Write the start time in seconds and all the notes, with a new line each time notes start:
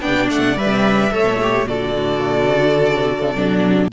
0.00 B3 D4 D5 G5
0.29 A3 F#5
0.56 G3 B4 E5
1.11 A3 A4 C#5
1.42 G4
1.67 D3 F#4 A4 D5
3.35 F#3 D4